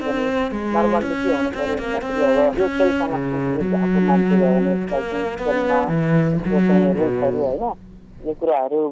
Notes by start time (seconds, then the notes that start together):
0.00 C4
0.51 G#3
1.01 C#4
1.54 C4
1.78 A#3
2.01 C4
2.58 C#4
3.09 C#3
3.59 F#3
4.88 A#3
5.38 B3
5.87 E3
6.45 F#3
6.94 B2